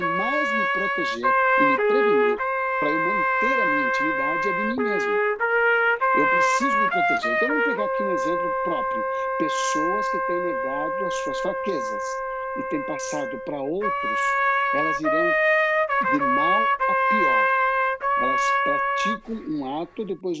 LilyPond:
\new Staff \with { instrumentName = "trumpet" } { \time 4/4 \tempo 4 = 100 cis''2 c''4 gis'4 | c''1 | gis'4 ais'4 c''4 cis''8 f''8 | dis''8 ais'8 c''2.~ |
c''1~ | c''2. cis''4~ | cis''4 dis''4. cis''16 c''16 cis''4 | c''2 cis''2 | }